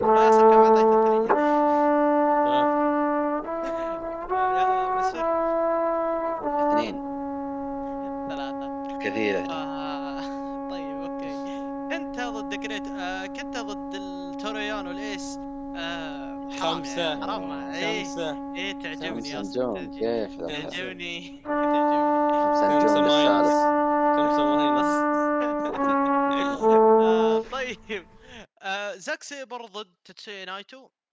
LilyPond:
\new Staff \with { instrumentName = "trombone" } { \time 4/4 \tempo 4 = 70 a4. d'2~ d'8 | e'4 fis'4 e'4. d'8 | cis'1~ | cis'1~ |
cis'1~ | cis'1~ | cis'4 d'2.~ | d'2 cis'4 a4 | }